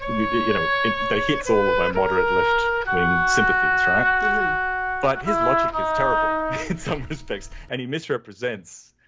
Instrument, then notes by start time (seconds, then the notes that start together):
oboe
0.00 C#5
1.45 B4
1.94 A#4
2.85 F#4
5.25 E4
5.72 D#4